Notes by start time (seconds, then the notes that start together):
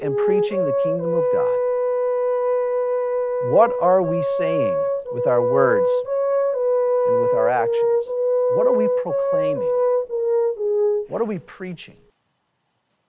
0.00 G#4
0.49 C#5
0.99 B4
4.00 C#5
5.05 B4
6.05 C#5
6.53 B4
7.55 A#4
8.06 B4
9.06 C#5
9.55 B4
10.09 A#4
10.56 G#4